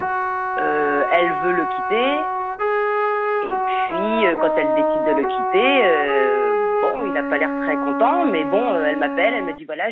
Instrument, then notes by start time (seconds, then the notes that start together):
trombone
0.00 F#4
2.59 G#4
3.50 F#4
3.89 E4
4.36 D#4
5.22 F#4
6.07 G#4
6.97 C#4